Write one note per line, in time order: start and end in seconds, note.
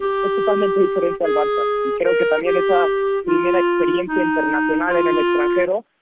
0.00 1.20 G4
1.21 2.01 G#4
2.01 2.42 A#4
2.44 3.24 G4
3.24 4.05 F4
4.05 4.86 D#4
4.86 5.67 F4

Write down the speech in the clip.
es totalmente diferente al Barça y creo que también esa primera experiencia internacional en el extranjero